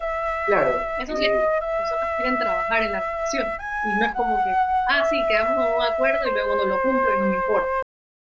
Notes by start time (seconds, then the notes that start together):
0.00 E5
1.07 D#5
1.60 E5
3.58 G#5
4.12 F#5
4.92 E5
6.24 C5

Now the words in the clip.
Claro. Eso sí, eh, personas quieren trabajar en la relación y no es como que, ah, sí, quedamos en un acuerdo y luego no lo cumplo y no me importa